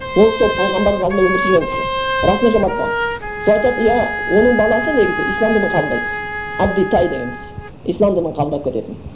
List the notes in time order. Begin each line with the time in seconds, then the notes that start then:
0.00 C5
1.09 C#5
1.60 C5
2.66 A#4
3.20 G#4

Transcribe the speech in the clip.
Ол сол пайғамбарымыз алдында өмір сүрген кісі. Расында жомарт болған. Сол айтады иә оның баласы негізі ислам дінін қабылдайды. Абдитай деген кісі. Ислам дінін қабылдап кететін.